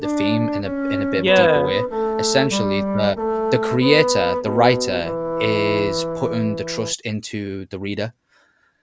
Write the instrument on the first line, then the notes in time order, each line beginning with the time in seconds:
bassoon
0.00 D4
0.63 C#4
1.25 B3
1.89 A3
2.49 G3
3.15 A3
3.79 B3
4.42 B2
5.02 E3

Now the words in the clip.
the theme in a in a bit of a deeper way. Essentially, the the creator, the writer, is putting the trust into the reader